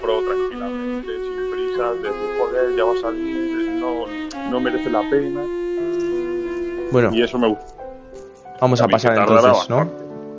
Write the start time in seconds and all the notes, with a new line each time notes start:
0.00 F#4
0.51 B3
1.03 F#4
2.04 G#4
2.56 F#4
3.03 E4
4.05 D#4
4.32 C#4
4.55 D#4
5.21 F4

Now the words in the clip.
Pro tranquilamente, sin prisas, decir, joder, ya va a salir, no, no merece la pena, Bueno, y eso me gusta. vamos a también pasar entonces, ¿no?